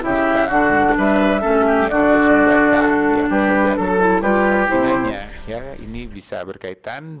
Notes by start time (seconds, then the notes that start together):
0.00 C#3 E4 G4 E5
0.47 D3 D4 F#4 F#5
0.97 G3 B4 E5
1.41 A3 C#4 A4
1.66 G4
1.89 D3 D4 F#4 D5
2.81 A4
3.29 G3 G4 B4
3.76 F#3 A4
3.99 E4
4.21 G3 F4 G4 B4
4.66 C3 E4 C5